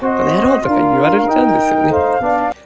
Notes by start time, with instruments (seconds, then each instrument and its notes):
0.00 tuba C4, trombone F#4, saxophone C5, flute D#5
0.62 tuba D4, trombone F4, flute F5
0.68 saxophone A#4
1.27 tuba D#4, trombone D#4, flute G5
1.88 tuba A3, saxophone C5, flute F5
2.19 tuba B3, trombone D4, saxophone D5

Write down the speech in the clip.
「この野郎!」とか言われちゃうんですよね